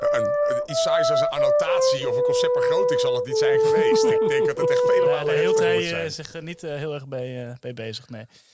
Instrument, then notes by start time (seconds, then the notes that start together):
horn
0.00 D5
0.68 E5
1.35 D5
1.66 C5
2.00 B4
3.28 A4
4.56 B4
5.22 A4